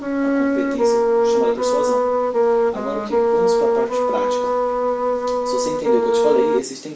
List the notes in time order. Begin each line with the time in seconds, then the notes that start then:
0.00 C#4
0.77 A#3
1.56 B3
2.32 A#3
2.74 G#3
3.10 A#3
3.87 B3
5.83 A#3